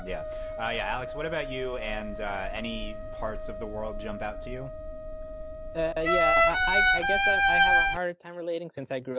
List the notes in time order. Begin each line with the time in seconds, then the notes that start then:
0.00 D#5
6.05 E5
6.53 F#5
7.01 G5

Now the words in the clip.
Yeah. Uh, yeah, Alex, what about you and uh, any parts of the world jump out to you? Uh, yeah, I, I guess I, I have a harder time relating since I grew